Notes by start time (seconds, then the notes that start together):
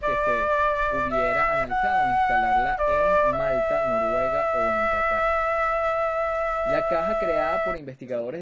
0.01 D5
1.10 E5
1.68 F#5
2.78 D5
3.32 E5